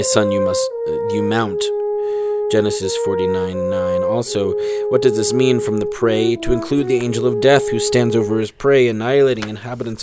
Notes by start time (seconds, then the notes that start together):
0.00 C5
0.70 A#4
1.40 G#4
2.80 A#4
3.51 C5
4.25 G#4
5.98 F#4
6.34 E4
6.69 F#4
7.05 G#4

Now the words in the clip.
son, you must uh, you mount. Genesis 49 9. Also, what does this mean from the prey? To include the angel of death who stands over his prey, annihilating inhabitants